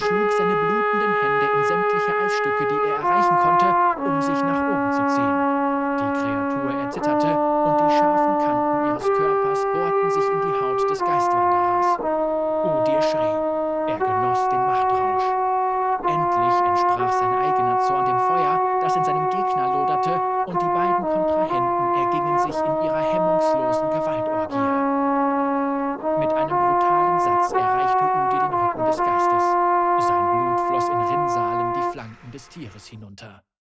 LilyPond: \new Staff \with { instrumentName = "trombone" } { \time 4/4 \tempo 4 = 60 gis'2. f'4 | cis'2. d'4~ | d'4 g'2 f'4 | dis'2 fis'2 |
f'4 fis'2.~ | fis'8 f'8 dis'8 f'4 dis'4.~ | dis'8 cis'4. dis'8 f'4 fis'8~ | fis'8 f'16 dis'16 f'2. | }